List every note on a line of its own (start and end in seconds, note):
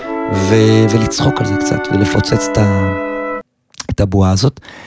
0.00 1.14 C#4
0.00 0.31 E4
0.00 0.58 A4
0.00 1.13 E5
0.31 0.59 F#4
0.58 1.14 E4
0.58 1.15 G4
1.14 3.41 D4
1.14 2.29 D4
1.14 2.28 F#4
1.14 2.29 F#5
2.29 3.41 G#3
2.29 3.41 B4
2.29 3.41 E5